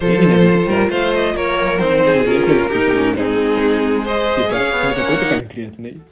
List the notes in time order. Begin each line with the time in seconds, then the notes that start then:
0.00 F3 F4 A4 C5
0.66 G3 A#4
0.89 A3 C5 F5
1.14 D#5
1.34 A#3 A#4 C#5
1.78 C4 D#4 C5
2.04 G#4
2.25 C#4 F4 A#4
2.48 G4
2.61 F4
2.68 D#4 G4
2.94 C#4
3.15 G#3 C4 D#4 G#4
4.03 G#4 C5 D#5
4.49 C#4 C#5 F5
4.71 B3
4.93 A#3 C#4 F#5
5.19 D#4